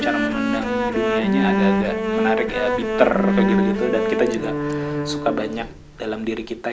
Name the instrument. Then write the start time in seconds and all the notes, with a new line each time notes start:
cello
0.00 D4
0.32 C#4
0.62 B3
0.93 A3
1.22 G3
1.85 A3
2.52 B3
2.81 A3
3.13 G3
3.74 A3
4.36 D3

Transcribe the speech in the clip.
cara memandang dunianya agak-agak menarik ya bitter kayak gitu-gitu. Dan kita juga suka banyak dalam diri kita